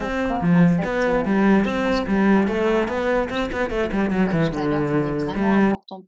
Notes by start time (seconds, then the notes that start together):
0.00 C4
0.41 F3
0.84 B3
1.25 G3
1.64 C4
2.07 G3
2.47 A3
2.87 B3
3.29 C4
3.52 B3
3.69 A3
3.92 G3
4.10 F#3
4.32 E3
4.51 D3
5.35 G3